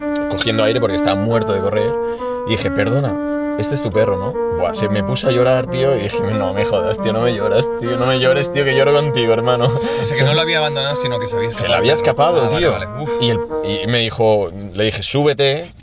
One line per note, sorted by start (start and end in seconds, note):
0.00 0.42 D4
0.42 0.86 C#4
0.87 1.28 D4
1.28 1.72 A3
1.74 2.17 A#3
2.17 2.59 B3
2.59 3.03 C#4
3.05 3.92 D4
3.92 4.32 B3
4.32 4.65 A#3
4.67 4.75 A3
4.75 5.18 G3
5.22 5.65 C4
5.65 6.09 F3
6.10 6.30 A#3
6.30 6.51 C4
6.55 6.74 A#3
6.74 6.96 A3
6.96 7.18 G3
7.18 7.38 F3
7.38 7.81 A#3
7.84 8.22 C4
8.22 8.66 F3
8.70 10.87 A#3
10.88 11.29 B3
11.29 11.51 A#3
11.52 11.74 G#3
11.74 12.15 A#3
12.15 12.37 B3
12.37 12.59 A#3
12.62 13.04 G#3
13.04 13.47 A#3
13.48 13.91 D#3